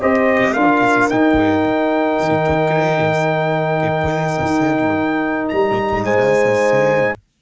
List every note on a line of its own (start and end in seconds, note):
0.00 0.56 C4
0.00 0.55 G4
0.00 0.53 C5
0.00 0.53 D#5
0.53 1.10 D4
0.53 1.10 F4
0.53 6.03 A#4
0.53 1.08 F5
1.09 2.19 D#4
1.09 7.15 D#4
1.09 5.48 G5
2.19 4.39 D#3
4.41 5.51 D#4
5.48 6.05 G3
5.48 6.03 A#5
6.04 7.15 G#3
6.04 7.14 C5
6.04 7.15 G#5